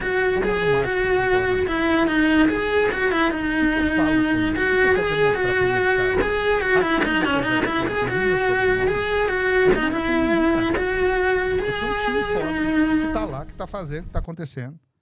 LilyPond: \new Staff \with { instrumentName = "cello" } { \time 4/4 \tempo 4 = 145 fis'4 gis'4 fis'2 | e'4 dis'4 gis'4 fis'8 e'8 | dis'2. fis'4 | gis'4 fis'2 gis'4 |
fis'8 e'8 dis'8 cis'8 dis'8 e'8 gis'8 fis'8~ | fis'4. gis'4 fis'4 dis'8 | e'2 fis'2 | gis'2 dis'2 | }